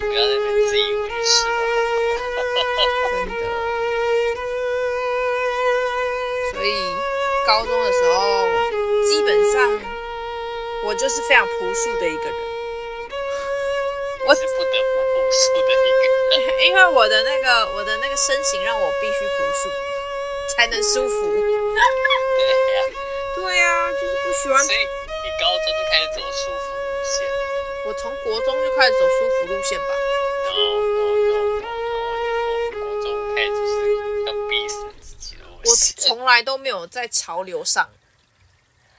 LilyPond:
\new Staff \with { instrumentName = "violin" } { \time 4/4 \tempo 4 = 55 gis'4 ais'4 b'4 ais'4 | b'2 cis''4 b'8 ais'8 | gis'4 ais'2. | cis''4 c''2. |
cis''2. gis'4 | c''4 cis''2 dis''4 | cis''2 c''4 cis''4 | gis'4 ais'4 gis'2 | }